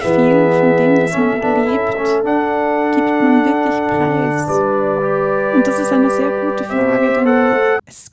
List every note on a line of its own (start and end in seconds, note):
0.00 1.14 E3
0.00 1.10 B3
0.00 1.11 G#4
0.00 2.22 E5
1.10 1.42 A3
1.10 1.38 C#4
1.10 4.46 A4
1.41 1.70 B3
1.41 1.65 D4
1.65 1.97 C#4
1.65 1.93 E4
1.97 2.23 A3
1.97 2.23 C#4
2.23 5.01 D4
2.23 3.90 D4
2.23 4.47 F#5
3.91 4.47 D3
4.46 6.70 G3
4.46 6.68 B4
4.46 6.69 D5
5.01 7.23 G4
6.69 7.25 C4
6.69 7.80 C5
6.69 7.25 E5
7.24 7.51 B3
7.24 7.79 A4
7.24 7.80 F#5
7.51 7.79 A3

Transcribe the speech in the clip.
viel von dem, was man erlebt, gibt man wirklich preis? Und das ist eine sehr gute Frage, denn es